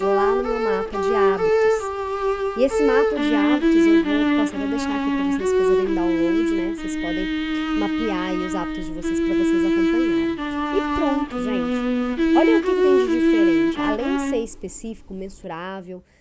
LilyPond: \new Staff \with { instrumentName = "viola" } { \time 4/4 \tempo 4 = 133 g'4 a'4 g'4 a'4 | g'2 a'4 d'4 | e'4 d'4 cis'2 | fis'4 e'2 dis'4~ |
dis'1 | e'2. d'4~ | d'4 b2 e'4 | fis'4 e'4. d'8 cis'4 | }